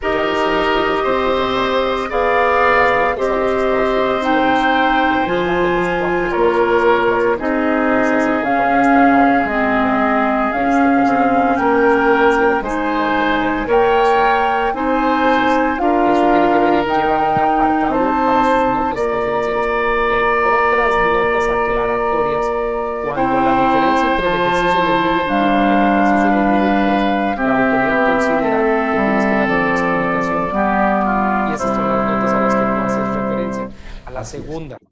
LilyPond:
<<
  \new Staff \with { instrumentName = "flute" } { \time 4/4 \tempo 4 = 57 dis''2 f''4 dis''4 | g''4 gis''4 cis''4 dis''4 | f''4 dis''4 f''4 g''4 | gis''4 g''4 gis''4 f''4 |
g''4 a''4 ais''2~ | ais''2 g''4 a''4 | f''2 e''2 | d''2 c''2 | }
  \new Staff \with { instrumentName = "oboe" } { \time 4/4 ais'4 c''4 d''4 c''4~ | c''2 ais'4 gis'4~ | gis'2. ais'4 | c''4 cis''4 c''4 ais'4~ |
ais'4 c''4 d''2~ | d''2 c''2~ | c''4 b'4 g'4 a'4~ | a'4 g'8 f'8 e'2 | }
  \new Staff \with { instrumentName = "clarinet" } { \time 4/4 g'2 gis'4 g'4 | dis'4 f'2 dis'4 | cis'4 c'4 cis'2 | dis'4 ais'4 dis'4 f'4 |
dis'2 f'2~ | f'2 e'4 f'8 e'8 | d'2 c'2~ | c'4 b4 g2 | }
  \new Staff \with { instrumentName = "bassoon" } { \time 4/4 dis'4 c'4 b4 c'4~ | c'4 f4 ais4 c'4 | cis'4 gis4 cis'8 c'8 ais4 | gis4 ais4 c'4 d'4 |
dis'4 c'4 ais2~ | ais2 c'4 f4 | g2 c'8 b8 a8 g8 | f4 g4 c2 | }
>>